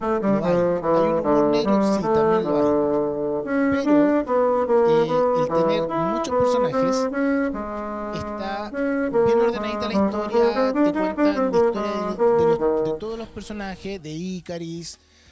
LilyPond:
\new Staff \with { instrumentName = "bassoon" } { \time 4/4 \tempo 4 = 148 a8 g8 f4 e4 d4 | g4 a4 d2~ | d8 cis'4 d'4 b4 ais8~ | ais8 b4 e4 e'4 b8~ |
b8 c'4 cis'4 gis4.~ | gis4. cis'4 ais4 gis8~ | gis8 g8 gis8 ais8 c'8 d'8 dis'8 d'8 | c'8 ais8 gis4 ais4 dis4 | }